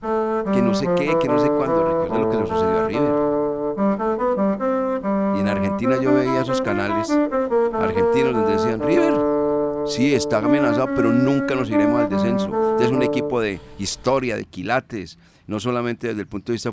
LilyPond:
\new Staff \with { instrumentName = "bassoon" } { \time 4/4 \tempo 4 = 144 a4 g4 f8 e8 d4 | e4 a,4 a4 d4~ | d4 g8 a8 b8 g8 c'4 | g2 c'8 d'8 e'8 c'8 |
f'8 e'8 d'8 c'8 ais8 a8 ais4 | a4 d2.~ | d4 d'4 cis'2 | d'4 g4 a4 d4 | }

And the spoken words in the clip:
Que no sé qué, que no sé cuándo. Recuerda lo que le sucedió a River. Y en Argentina yo veía esos canales argentinos donde decían, River, sí, está amenazado, pero nunca nos iremos al descenso. Este es un equipo de historia, de quilates, no solamente desde el punto de vista